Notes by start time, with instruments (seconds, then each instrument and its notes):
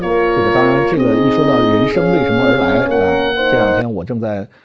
0.00 tuba A#3, horn F4 A#4, oboe C#5
0.95 tuba C4, horn D#4 G#4, oboe D#5
1.92 horn C#4, tuba C#4, oboe F5
2.39 tuba C4
2.87 tuba A#3, horn A#4, oboe F#5
3.35 horn D#4 C5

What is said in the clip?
这个当然，这个一说到人生为什么而来啊，这两天我正在。